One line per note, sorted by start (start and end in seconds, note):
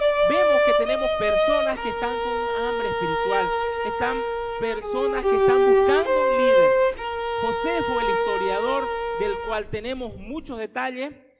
0.00 0.85 D5
0.85 1.72 D#5
1.76 4.80 A#4
4.80 5.22 G#4
5.22 6.05 G4
6.05 6.92 C5
6.97 9.58 A#4